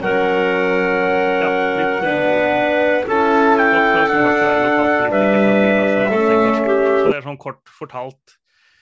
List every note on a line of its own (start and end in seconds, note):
0.00 2.03 F#3
0.00 2.03 C#4
0.00 2.03 A#4
0.00 3.06 F#5
2.03 3.05 B3
2.03 3.04 D4
2.03 3.04 B4
3.06 4.08 C#4
3.06 4.09 E4
3.06 5.10 A4
3.06 3.57 A5
3.57 4.08 G5
4.08 5.10 D4
4.08 6.12 D4
4.08 5.10 F#5
5.10 6.11 G3
5.10 6.09 B4
5.10 7.12 E5
6.09 7.12 A3
6.09 7.12 C#4
6.09 6.60 A4
6.65 7.12 G4